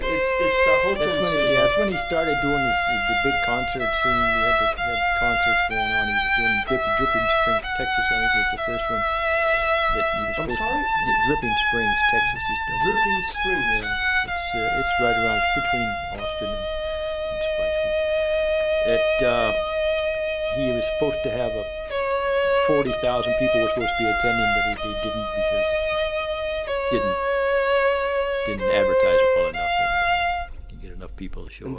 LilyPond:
\new Staff \with { instrumentName = "violin" } { \time 4/4 \tempo 4 = 63 c''4 d''4 f''2 | e''4 f''4 g''4 e''4 | fis''4 e''2 a''4 | gis''4 a''4 gis''8 fis''8 f''4~ |
f''4 dis''2.~ | dis''2. cis''4 | dis''4 f''4 dis''2 | cis''2 c''4 f''4 | }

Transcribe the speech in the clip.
it's it's the whole That's when he, yeah, that's when he started doing his the big concert scene. He had the, he had supposed going on. He was doing Dip, Dripping Springs, Texas. I think was the first one that he was. I'm sorry? Yeah, Dripping Springs, Texas. He started. Dripping Springs. Yeah, it's uh, it's right around it's between Austin and and Spicewood. It uh, he was supposed to have a forty thousand people were supposed to be attending, but they, they didn't because didn't didn't advertise it well enough, evidently. You get enough people to show And up.